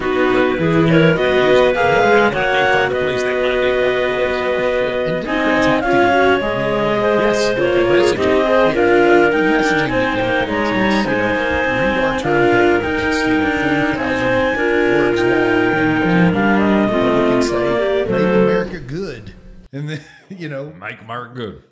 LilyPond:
<<
  \new Staff \with { instrumentName = "clarinet" } { \time 4/4 \tempo 4 = 103 b'4. cis''8 dis''4 f''4 | fis''4 dis''2.~ | dis''4 gis''4 f''4 dis''4~ | dis''4 cis''4 dis''4 f''4 |
g''4 gis''8 g''8 ais''4 gis''4~ | gis''4 f''4 g''2 | gis''2 g''2 | f''8 dis''4. d''4 c''4 | }
  \new Staff \with { instrumentName = "clarinet" } { \time 4/4 fis'4 gis'8 ais'8 b'2 | cis''4 b'2.~ | b'4 dis''4 cis''2 | c''4. ais'16 gis'16 g'8 c''8 ais'4~ |
ais'4 c''4 cis''4 c''4~ | c''4 ais'2. | c''4 ais'2.~ | ais'4 f'4. g'8 a'4 | }
  \new Staff \with { instrumentName = "viola" } { \time 4/4 dis'4 e'4 fis'4 gis'4 | fis'1~ | fis'4 dis'4 f'8 fis'8 gis'4~ | gis'4 f'4 dis'8 gis'8 f'4 |
dis'1~ | dis'4 f'4 dis'2~ | dis'4 f'2 dis'4 | d'4 c'4 ais4 a4 | }
  \new Staff \with { instrumentName = "cello" } { \time 4/4 b4 e4 b4 ais8 gis8 | ais4 b2.~ | b4 c'4 cis'4 gis4~ | gis4 ais4 c'4 d'4 |
dis'8 d'8 c'8 ais8 gis8 g8 gis8 ais8 | c'4 d'4 dis'4 d'4 | c'4 d'4 dis'4 dis8 f8 | g4 a4 ais4 fis4 | }
>>